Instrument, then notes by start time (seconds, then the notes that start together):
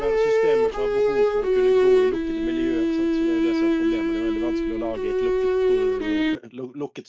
viola
0.00 A4
0.73 G#4
1.43 F#4
2.12 E4
4.95 F#4
6.00 D#4